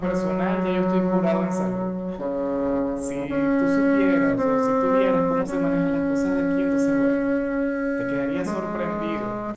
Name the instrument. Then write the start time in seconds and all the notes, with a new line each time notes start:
bassoon
0.00 F#3
2.18 C#3
3.28 C#4
4.36 C4
5.46 C#4
8.45 G#3